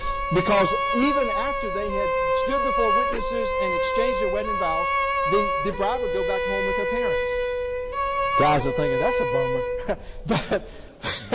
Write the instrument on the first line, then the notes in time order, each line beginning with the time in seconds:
viola
0.00 C#5
1.89 C5
2.49 C#5
3.17 C5
4.44 C#5
5.72 B4
7.92 C#5
8.59 B4